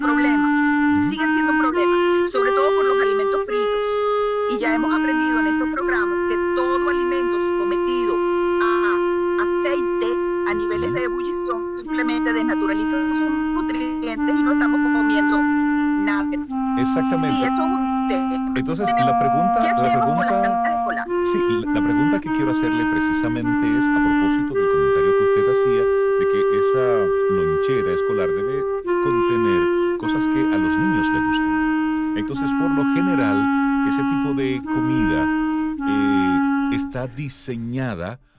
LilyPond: \new Staff \with { instrumentName = "clarinet" } { \time 4/4 \tempo 4 = 52 d'4 dis'8 f'8 g'4 gis'4 | dis'4 f'2.~ | f'2~ f'16 dis'4.~ dis'16~ | dis'16 d'2 c'4.~ c'16~ |
c'16 ais2 f'8 d'8 dis'8.~ | dis'16 d'4 g'2~ g'8.~ | g'4 f'4 dis'2 | cis'2 dis'4 cis'4 | }